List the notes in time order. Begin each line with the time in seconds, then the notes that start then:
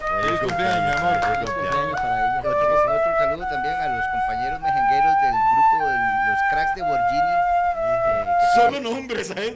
0.00 D#5
0.48 F5
1.45 C#5
1.93 F#5
2.43 D5
2.87 E5
3.39 F#5
4.61 G5
5.32 A5
5.79 G5
6.79 F5
7.75 E5
8.25 F5